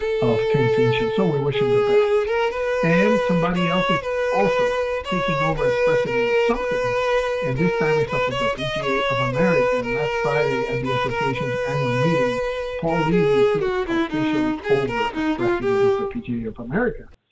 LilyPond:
\new Staff \with { instrumentName = "violin" } { \time 4/4 \tempo 4 = 119 a'2. gis'4~ | gis'8 ais'8 b'2 cis''4 | b'2 cis''4 b'4 | ais'4 b'2 ais'4 |
b'8 cis''8 dis''8 cis''4 b'4 ais'8~ | ais'4. b'8 ais'8 b'4.~ | b'4. ais'8 gis'4 fis'8 e'8 | dis'4 gis'8 ais'8 dis'8 f'8 g'4 | }